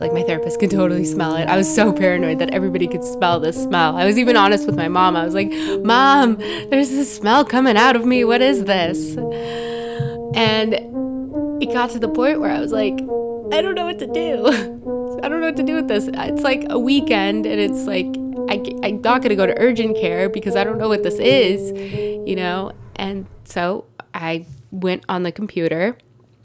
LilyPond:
\new Staff \with { instrumentName = "tuba" } { \time 4/4 \tempo 4 = 85 ais4 dis4 dis'8 d'8 c'4 | b4 c'4 d'4 dis'4 | g4 gis2 ais8 gis8 | g8 dis8 ais2~ ais8 c'8 |
d'8 ais8 dis'8 d'8 c'8 ais8 gis4 | ais4 b4 c'4 d'4 | dis'4 c'4 b4 c'8 ais8 | a4 ais8 gis8 g4 gis4 | }